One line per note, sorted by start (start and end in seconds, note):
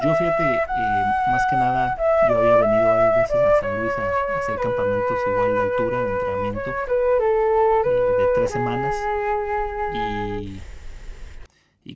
0.00 0.65 E5
0.66 1.97 F#5
1.97 2.29 E5
2.29 2.61 D5
2.61 3.27 E5
3.28 3.61 D5
3.62 4.57 C#5
4.57 6.52 B4
6.54 6.86 C#5
6.87 7.19 B4
7.19 7.83 A4
7.83 8.48 B4
8.49 10.45 G#4